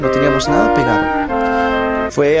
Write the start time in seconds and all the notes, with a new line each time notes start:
0.00 C4 G4 C5 D#5
0.43 D4 F4 A#4 F5
0.85 D#4 G5
1.08 D4
1.27 A3 C4 C5 F5
1.69 D#5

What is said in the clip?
no teníamos nada pegado. Fue